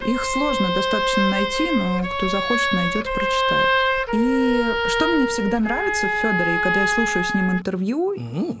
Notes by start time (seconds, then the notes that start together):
0.00 C5
2.02 C#5
3.05 C5
4.07 A#4
5.64 G#4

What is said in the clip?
Их сложно достаточно найти, но кто захочет, найдет и прочитает. И что мне всегда нравится в Федоре, и когда я слушаю с ним интервью, mm-hmm.